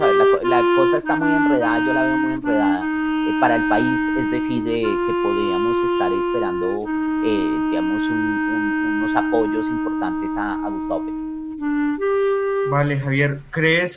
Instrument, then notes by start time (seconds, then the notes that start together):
clarinet
0.00 G4
0.41 F4
1.01 D#4
1.19 D4
1.58 D#4
2.41 D4
2.77 D#4
4.80 F4
6.81 D#4
11.58 D4
11.97 G4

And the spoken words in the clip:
a ver, la, la cosa está muy enredada, yo la veo muy enredada para el país, es decir, que podríamos estar esperando, eh, digamos, unos apoyos importantes a, Gustavo Petro. Vale, Javier, ¿crees